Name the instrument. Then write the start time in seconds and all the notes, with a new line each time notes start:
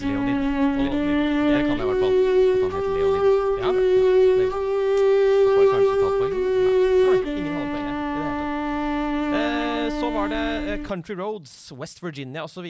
viola
0.00 C#4
0.90 D4
1.79 F#4
2.71 G4
3.60 F#4
4.50 G4
6.31 F#4
7.24 D4